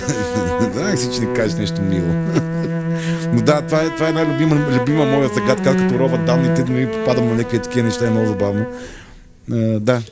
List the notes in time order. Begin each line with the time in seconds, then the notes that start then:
0.00 B3
0.71 B2
1.45 E3
3.78 E4
4.54 B3
4.87 A3
5.22 G#3
5.57 F#3
5.94 E3
6.67 A3
7.40 B3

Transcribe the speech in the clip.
да, си, че не кажеш нещо мило. Но да, това е, това е една любима, моя загадка. Аз като рова данните, да ми попадам на някакви такива неща, е много забавно. А, да.